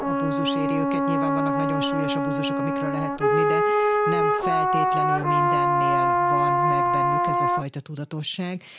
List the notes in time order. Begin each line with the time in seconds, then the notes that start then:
0.00 C#4
3.20 G#4
4.42 F#4
5.23 F4